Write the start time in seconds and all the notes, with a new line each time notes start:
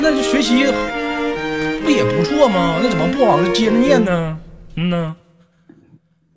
0.00 C4 D#4 G4 D#5
0.21 A#3
0.43 G#3 C5 F5
0.89 A#3 D4 A#4
1.34 D#3 D#4 G5
1.79 G#3 G#4 C5
2.25 C#4 F5
2.47 A#4
2.69 A3 C4 C5
3.13 A#3 F4 A#4 C#5
3.63 D#3 F#4 C5
3.83 F3 F4 A4